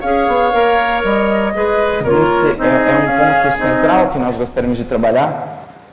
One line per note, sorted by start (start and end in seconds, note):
0.00 0.27 C#4
0.00 0.51 G#4
0.00 1.53 C#5
0.00 1.02 F5
0.27 0.53 B3
0.51 1.03 A#3
0.51 1.53 A#4
1.03 1.54 G3
1.03 2.05 D#5
1.54 2.04 G#3
1.54 2.05 G#4
1.54 2.03 B4
2.03 2.55 A#3
2.03 2.56 F4
2.03 2.54 A#4
2.03 2.56 C#5
2.56 3.04 C4
2.56 3.06 D#4
2.56 4.13 G#4
2.56 3.06 D#5
3.04 3.55 C#4
3.04 3.56 C#4
3.04 3.57 F5
3.56 4.10 C4
3.56 4.07 D#4
3.56 4.10 D#5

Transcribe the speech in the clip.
Então, esse é, é um ponto central que nós gostaríamos de trabalhar,